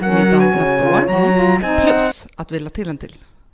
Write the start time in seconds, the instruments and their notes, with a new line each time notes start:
0.00 cello F#3, saxophone C#4, horn A#4, trumpet F#5
0.27 saxophone F#4
0.39 horn B4, trumpet G#5
0.53 cello C#3, horn C#5
0.80 saxophone F4
1.07 cello F#3, saxophone F#4, trumpet A#5
1.33 saxophone F4
1.59 cello C4, saxophone D#4, horn D#5, trumpet G#5
1.87 trumpet F#5